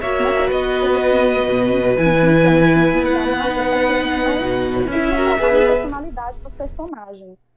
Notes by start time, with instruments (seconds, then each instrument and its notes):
0.00 cello A#3, viola F#4, violin C#5 E5
0.46 cello B3, violin B4 D#5
1.47 cello B2
1.96 cello E3, viola E4, violin G#5
2.93 cello B3
3.04 violin F#5
3.42 viola D#4
4.40 cello B2
4.87 cello C#4, viola E4, violin E5
5.15 viola F#4, violin A#4
5.37 cello B3, viola G#4, violin B4